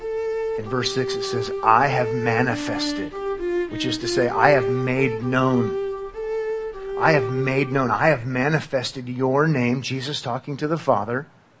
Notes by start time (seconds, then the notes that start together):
0.00 A4
0.65 G4
1.86 A4
2.48 D4
3.11 G4
3.39 F4
3.69 D#4
4.01 F4
4.29 G4
4.96 A4
5.21 G4
6.13 A4
6.72 G4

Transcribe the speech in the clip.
In verse 6, it says, I have manifested, which is to say, I have made known. I have made known. I have manifested your name, Jesus talking to the Father.